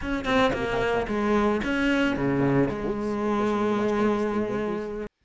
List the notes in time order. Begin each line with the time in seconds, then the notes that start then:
0.01 C#4
0.25 C4
0.53 A#3
1.07 G#3
1.64 C#4
2.16 C#3
2.68 G#3